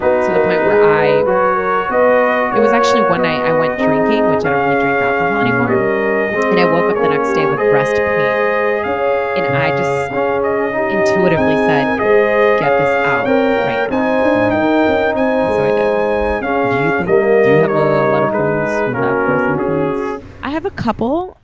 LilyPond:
<<
  \new Staff \with { instrumentName = "trumpet" } { \time 4/4 \tempo 4 = 95 b'2 cis''4 dis''4 | cis''4 dis''2 f''4~ | f''4 dis''2 cis''4 | dis''2 f''2~ |
f''8 dis''4. gis''4 dis''4 | f''4 g''4 gis''4 g''4 | gis''2 f''4 dis''4 | cis''4 b'4 ais'4 gis'4 | }
  \new Staff \with { instrumentName = "horn" } { \time 4/4 fis'4 gis'8 b'4 ais'8 b'4 | cis''4 b'4 gis'2~ | gis'4 ais'4 gis'4. g'8 | c''2 cis''2 |
gis'4 g'4 gis'8. ais'16 c''4 | cis''2 c''4 ais'4 | c''2 gis'4 ais'4~ | ais'4 gis'4 fis'2 | }
  \new Staff \with { instrumentName = "trombone" } { \time 4/4 dis'2 fis'2~ | fis'2 dis'4 cis'4~ | cis'2 c'4 cis'4 | gis'1 |
cis'4 dis'2 gis'4~ | gis'4 ais'4 dis'2~ | dis'2 cis'4 ais4 | dis'2 cis'2 | }
  \new Staff \with { instrumentName = "tuba" } { \time 4/4 b8 ais8 gis4 fis4 b4 | ais4 b4 c'4 cis'4~ | cis'4 g4 gis4 ais4 | gis2 cis'4 cis4 |
cis'2 c'4 gis4 | cis'4 c'8 ais8 c'8 d'8 dis'8 cis'8 | c'8 gis4. cis'4 g4~ | g4 gis4 ais8 b8 cis'4 | }
>>